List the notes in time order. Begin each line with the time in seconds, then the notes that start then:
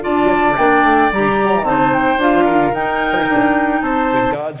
0.00 D4 F4 D5 A5
0.57 A#3 D4 G5
0.82 A3
1.11 G3 G4 A#5
1.62 C4 D#4 A5
1.70 C5
1.93 G5
2.17 D4 F4 F5
2.45 A#4
2.73 D#4 G5
3.29 D4
3.81 C4 C5 A5